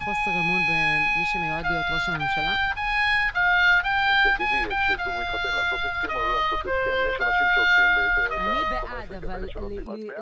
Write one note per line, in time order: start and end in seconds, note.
0.00 1.63 G#5
1.63 2.18 F5
2.19 2.74 G5
2.76 3.31 G#5
3.34 3.83 F5
3.83 4.39 G5
4.39 4.66 G#5
4.69 4.97 G5
4.97 6.08 F5
6.08 6.64 D#5
6.66 7.19 C5
7.19 8.29 F5
8.29 8.85 D#5